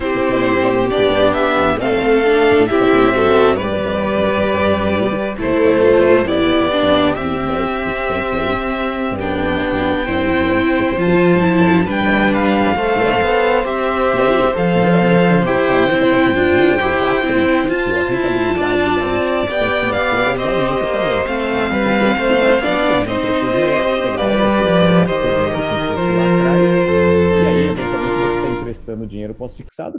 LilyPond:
<<
  \new Staff \with { instrumentName = "violin" } { \time 4/4 \tempo 4 = 67 c''4 d''8 e''8 f''4 e''4 | d''2 c''4 d''4 | e''2~ e''16 g''4.~ g''16~ | g''16 a''4 g''8 f''4. e''8.~ |
e''16 f''4 g''2~ g''8 a''16~ | a''4.~ a''16 g''8 f''8 dis''4 f''16~ | f''4.~ f''16 dis''4~ dis''16 d''4 | dis''4 c''2 ais'4 | }
  \new Staff \with { instrumentName = "violin" } { \time 4/4 g'2 a'4 g'8 a'8 | b'2 a'4 g'4~ | g'2.~ g'16 c''8.~ | c''4~ c''16 b'4 c''4.~ c''16~ |
c''1~ | c''8. d''2 c''4~ c''16~ | c''16 b'8 c''8 d''8 c''4~ c''16 b'4 | c''8 ais'4. a'4 f'4 | }
  \new Staff \with { instrumentName = "viola" } { \time 4/4 e'4 d'4 c'8 d'8 e'8 fis'8 | g'2 e'8 f'8 e'8 d'8 | c'2~ c'16 d'4 e'8.~ | e'16 f'8 e'8 d'4 a'4 g'8.~ |
g'16 a'4 g'8 e'8 f'8 g'8 e'8 f'16~ | f'4.~ f'16 g'2 c'16~ | c'4~ c'16 d'8 dis'8 f'16 g'4.~ | g'4 f'4. dis'8 d'4 | }
  \new Staff \with { instrumentName = "cello" } { \time 4/4 c'4 b4 a4 c'4 | g2 a4 b4 | c'2~ c'16 b4 c'8.~ | c'16 f4 g4 a8 b8 c'8.~ |
c'16 f4 e'8 c'8 d'8 e'8 c'8 f'16~ | f'16 e'8 d'8 c'8 b4 c'8 ais8 a16~ | a16 g8 a8 b8 c'4~ c'16 g8 f8 | dis4 f4 f,4 ais,4 | }
>>